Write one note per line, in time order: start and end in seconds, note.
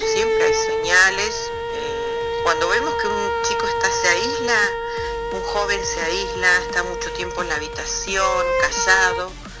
0.00 1.02 A4
1.06 8.18 A#4
8.18 8.70 C5
8.70 9.21 A#4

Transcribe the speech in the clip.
siempre hay señales. eh, cuando vemos que un chico está se aísla, un joven se aísla, está mucho tiempo en la habitación, callado,